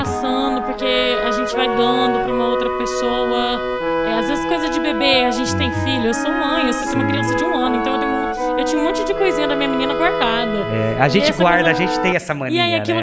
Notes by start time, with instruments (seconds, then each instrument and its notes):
0.00 bassoon G#3, clarinet B3, oboe D#4, flute G#4
0.77 clarinet G#4, oboe B4, flute D#5
1.49 bassoon A#3, clarinet F#4, oboe C#5, flute F#5
2.26 bassoon B3, oboe B4, flute D#5
3.05 bassoon B2
3.79 bassoon E3, clarinet E4, flute G#5
4.56 bassoon E4
4.97 flute F#5
5.34 flute G#5
5.70 bassoon D#4
6.07 bassoon C#4, clarinet D#4, oboe D#5
6.44 bassoon C4
6.82 bassoon C#4, clarinet E4, oboe G#4
7.24 bassoon B3
7.59 bassoon A3, oboe C#5, flute F#5
8.35 bassoon B3, clarinet D#4, oboe B4
8.74 flute E5
9.10 bassoon E3, clarinet G#4
11.38 bassoon B3, clarinet D#4, flute F#5
11.79 oboe A4